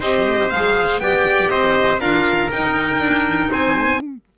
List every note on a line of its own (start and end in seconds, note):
0.00 0.51 C4
0.00 0.51 G4
0.00 1.00 C5
0.00 0.49 D#5
0.49 0.98 G#3
0.49 1.02 G#4
0.49 0.99 F5
0.98 1.48 B3
0.98 2.00 G4
0.98 1.51 D5
0.98 1.49 G5
1.49 1.99 C4
1.49 2.00 C5
1.49 1.99 D#5
1.99 2.49 D4
1.99 2.50 F4
1.99 3.50 A#4
1.99 2.50 F5
2.51 4.00 D#4
2.51 2.99 D#4
2.51 3.51 G5
2.99 3.49 D4
3.51 4.00 C4
3.51 4.00 C5
3.51 4.00 G#5